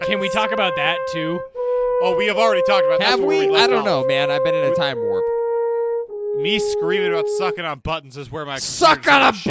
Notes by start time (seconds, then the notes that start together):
0.00 C5
1.54 B4
2.32 C5
3.05 G4
3.83 C5
4.92 A#4
6.09 G#4